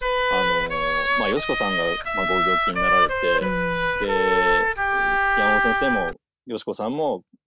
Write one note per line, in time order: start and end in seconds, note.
0.01 0.69 B4
0.69 1.35 C#5
1.35 2.03 D#5
2.05 2.73 E5
2.74 3.08 D5
3.08 3.41 C5
3.41 4.07 B4
4.07 4.75 A4
4.75 6.12 G4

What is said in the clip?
あの、まあ、よしこさんが、まあ、ご病気になられて、で、山本先生も、よしこさんも、